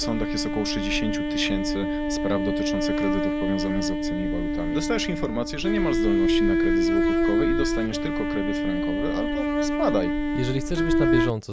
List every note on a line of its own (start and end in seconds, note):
0.00 5.63 D4
5.63 7.89 E4
7.90 10.73 D4
10.75 11.30 E4